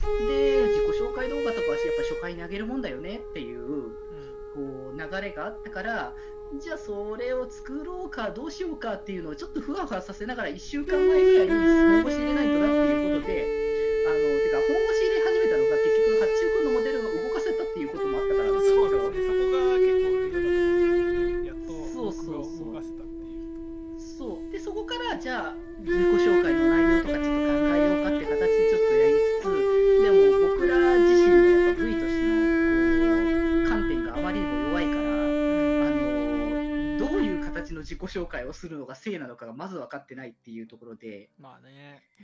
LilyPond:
\new Staff \with { instrumentName = "viola" } { \time 4/4 \tempo 4 = 51 gis'4 ais'4 gis'2~ | gis'1~ | gis'4~ gis'16 fis'8 e'8 d'4 a'8.~ | a'2.~ a'16 g'8.~ |
g'16 fis'4 f'4 e'4.~ e'16~ | e'2 f'8 e'8 d'4 | a'4 g'4 f'4 e'4~ | e'4 d'2. | }